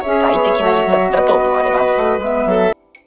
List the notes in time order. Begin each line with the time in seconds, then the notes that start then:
0.00 C#4 G#4 C#5 E5
0.32 B3
0.57 A3 F#4
0.85 F#3
1.11 B3 B4 D#5
1.97 A3
2.18 G#3 B3 E5
2.45 F#3 A4